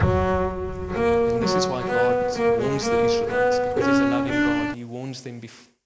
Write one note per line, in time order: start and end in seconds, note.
0.00 0.93 F#3
0.95 1.42 A#3
1.42 1.87 F#3
1.87 2.35 B3
2.35 2.59 A#3
2.59 2.82 G#3
2.82 3.29 A#3
3.30 3.77 B3
3.80 4.27 C#4
4.29 4.74 D4